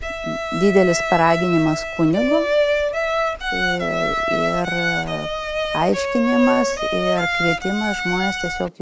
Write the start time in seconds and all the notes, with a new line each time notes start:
0.02 E5
2.13 D5
2.93 E5
3.40 F#5
3.79 E5
4.63 F#5
5.07 D#5
5.93 C#5
6.76 D#5
7.17 F5
7.60 F#5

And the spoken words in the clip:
didelis paraginimas kunigo ir aiškinimas ir kvietimas žmonės tiesiog